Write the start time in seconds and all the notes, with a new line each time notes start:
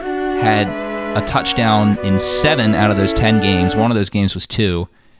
0.00 D4 F#4 F#5
0.62 G#3 B4 E5
1.27 A#3 C#4 C#5 F#5
1.94 B3 F#4 B4 D5
2.58 C#4 E4 E5
2.92 A4
3.18 D4 F#5
3.55 C#4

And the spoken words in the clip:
had a touchdown in seven out of those 10 games. One of those games was two.